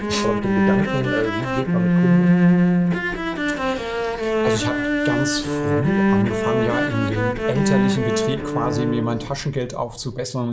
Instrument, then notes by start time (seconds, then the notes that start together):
cello
0.00 G#3
0.42 G3
0.85 C4
1.04 D4
1.24 E4
1.43 C4
1.66 F3
2.94 F4
3.15 E4
3.36 D4
3.57 C4
3.77 A#3
4.18 A3
4.59 D4
5.45 D3
5.83 G3
6.29 A3
6.71 D4
6.91 C#4
7.15 B3
7.37 A3
7.54 G3
7.95 A3
8.41 D3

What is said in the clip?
Oder mit dem Gedanken, äh, wie geht man mit Kunden um? Also ich habe ganz früh angefangen, ja in dem elterlichen Betrieb quasi mir mein Taschengeld aufzubessern.